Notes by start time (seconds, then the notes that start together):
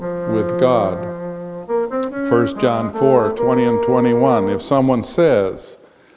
0.00 F3
1.66 A#3
1.90 C4
2.10 C#4
2.55 G#3
2.92 A3
3.36 A#3